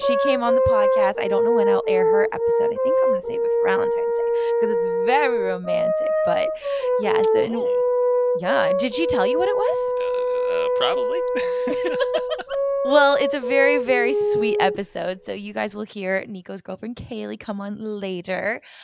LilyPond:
\new Staff \with { instrumentName = "horn" } { \time 4/4 \tempo 4 = 130 cis''4 c''4. ais'4. | a'4 ais'4 c''4 ais'4~ | ais'1~ | ais'16 dis''2 cis''8 b'8 a'8.~ |
a'16 b'2 cis''4 b'8.~ | b'1~ | b'2. cis''4~ | cis''4 b'4 gis'2 | }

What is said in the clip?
She came on the podcast. I don't know when I'll air her episode. I think I'm going to save it for Valentine's Day because it's very romantic. But yeah, so and- Oh, yeah. Did she tell you what it was? uh, uh, probably. Well, it's a very, very sweet episode. So you guys will hear Nico's girlfriend Kaylee come on later.